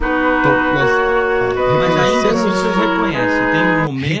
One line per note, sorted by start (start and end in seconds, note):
0.00 0.76 B3
0.00 0.76 D#4
0.00 1.55 F#4
0.00 0.78 B4
0.76 1.55 A#3
0.76 2.71 F#4
0.76 1.56 C#5
1.55 2.32 B3
1.55 2.33 B4
1.55 2.32 D#5
2.32 3.10 F#3
2.32 3.13 A#4
2.32 3.10 C#5
2.75 3.14 E4
3.11 3.87 G#3
3.11 3.87 D#4
3.11 3.87 G#4
3.11 3.87 B4